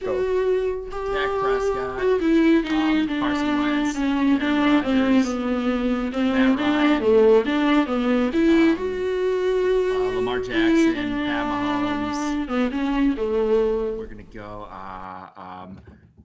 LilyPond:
\new Staff \with { instrumentName = "viola" } { \time 4/4 \tempo 4 = 137 fis'2 g'2~ | g'8 fis'8 e'4 dis'4 d'4~ | d'4 cis'4 d'4 c'4 | b2 c'4 d'4 |
a4 d'4 b4 e'4 | fis'1 | e'4 d'2.~ | d'8 b8 cis'4 a2 | }